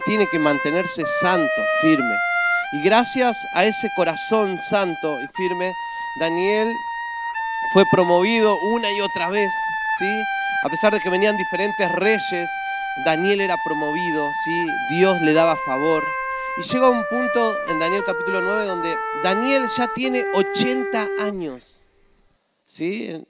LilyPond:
\new Staff \with { instrumentName = "trumpet" } { \time 4/4 \tempo 4 = 90 c''4. d''8 dis''4 f''4 | g''1 | ais''2. a''4 | ais''2 a''4 g''4 |
a''2 g''2 | a''2 g''4 c''4~ | c''4 d''4. c''8 ais'4 | a'2 g'2 | }